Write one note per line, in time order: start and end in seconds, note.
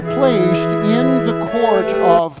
0.00 1.46 E3
0.00 1.50 E4
0.00 1.46 G#4
0.00 2.19 E5
1.46 2.19 A3
1.46 1.83 A4
1.46 1.83 C#5
1.83 2.19 G4
1.83 2.19 B4